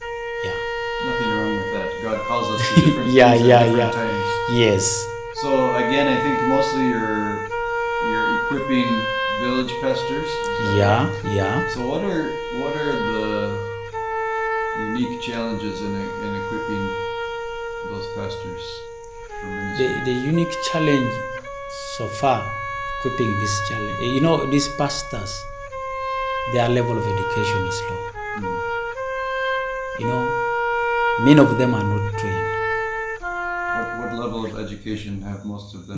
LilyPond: \new Staff \with { instrumentName = "oboe" } { \time 4/4 \tempo 4 = 56 ais'2 c''4 ais'4~ | ais'4 a'2 ais'4 | c''4 ais'4. a'8 ais'4~ | ais'4 a'4 ais'2~ |
ais'2 gis'4 c''4 | cis''1 | c''4 ais'4~ ais'16 gis'16 ais'8 c''4 | ais'2 a'4 f'4 | }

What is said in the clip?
yeah. Nothing wrong with that. God calls us to different Yeah, yeah, different yeah. times. Yes. So again, I think mostly you're you're equipping village pastors. Yeah. right? Yeah. So what are what are the unique challenges in in equipping those pastors? The the unique challenge so far, equipping this challenge. You know, these pastors, their level of education is low. Mm. You know, many of them are not trained. What what level of education have most of them?